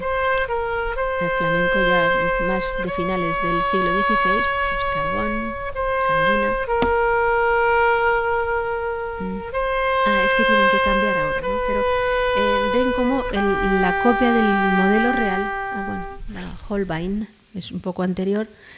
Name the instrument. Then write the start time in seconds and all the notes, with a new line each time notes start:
oboe
0.00 C5
0.48 A#4
0.96 C5
2.86 C#5
5.74 C5
6.67 A#4
9.52 C5
11.42 B4
13.33 G4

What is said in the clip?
el flamenco ya más de finales del siglo XVI, pues carbón, sanguina. Mm. Ah, es que tienen que cambiar ahora, ¿no? Pero eh, ven como la copia del modelo real, ah, bueno, Holbein, es un poco anterior,